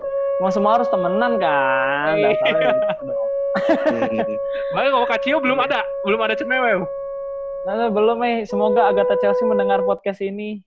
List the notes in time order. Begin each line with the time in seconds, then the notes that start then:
0.00 C#5
2.01 D#5
2.98 C#5
8.49 B4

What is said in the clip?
Mau semua harus temenan kan? Iya. Dasarnya gitu dong. Bahkan kalau Kak Cio belum ada, belum ada cemewew. Nah, belum eh. Semoga Agatha Chelsea mendengar podcast ini.